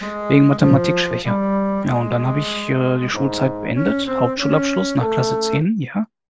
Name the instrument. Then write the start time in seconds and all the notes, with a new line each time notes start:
bassoon
0.00 G#3
0.59 F3
1.24 G3
1.86 G#3
3.12 G#2
3.74 C#4
4.05 C4
4.37 C#4
4.98 A3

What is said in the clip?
wegen Mathematikschwäche. Ja, und dann habe ich äh, die Schulzeit beendet, Hauptschulabschluss nach Klasse 10, ja.